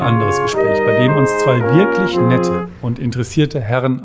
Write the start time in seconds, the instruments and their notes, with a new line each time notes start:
0.00 tuba C#3, trombone F4, horn G#4, trumpet C#5
0.52 tuba G3, trombone D#4, horn A#4, trumpet D#5
1.05 tuba G#3, horn G#4, trumpet C5
1.60 tuba A#3, trombone C#4, horn F4, trumpet A#4
2.11 tuba F3, trombone C4, trumpet G#4